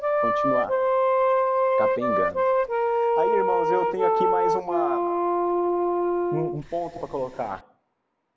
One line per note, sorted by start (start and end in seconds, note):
0.00 0.66 D5
0.67 1.98 C5
1.98 2.31 D5
2.33 2.66 C5
2.67 3.94 A#4
3.94 4.60 A4
4.63 6.61 F4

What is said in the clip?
continuar capengando. Aí, irmãos, eu tenho aqui mais uma, um, um ponto para colocar.